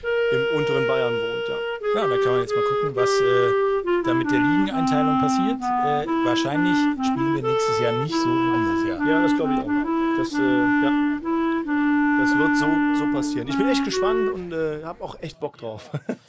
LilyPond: \new Staff \with { instrumentName = "clarinet" } { \time 4/4 \tempo 4 = 134 ais'1 | gis'8 g'4 gis'4 g'4.~ | g'8 f'8 e'8 d'4 c'4.~ | c'8 b4 e'4 d'4 c'8 |
e'8 a'4. e'2 | d'4 c'8 d'8 e'4 d'4~ | d'4 e'4 d'2~ | d'2 cis'4 fis'4 | }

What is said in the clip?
im unteren Bayern wohnt, ja. Ja, und da kann man jetzt mal gucken, was äh, da mit der Ligeneinteilung passiert. Äh, wahrscheinlich spielen wir nächstes Jahr nicht so wie dieses Jahr. Ja, das glaube ich auch. Das, äh, ja. Das wird so, so passieren. Ich bin echt gespannt und äh, habe auch echt Bock drauf.